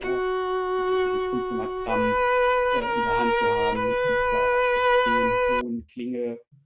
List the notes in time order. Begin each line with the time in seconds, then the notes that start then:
0.03 F#4
1.88 B4
2.81 A#4
3.75 B4